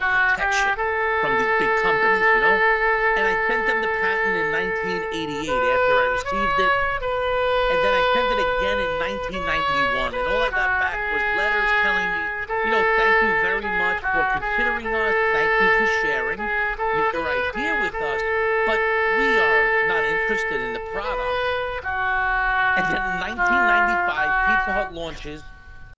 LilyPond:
\new Staff \with { instrumentName = "oboe" } { \time 4/4 \tempo 4 = 77 fis'8 g'8 a'2.~ | a'2. b'4 | cis''4 b'2. | cis''4 b'8 fis'8 gis'2 |
a'4. gis'8 fis'8 gis'8 a'4~ | a'4 gis'8 a'8 b'8 gis'8 a'4~ | a'2. b'4 | fis'2 f'4 fis'4 | }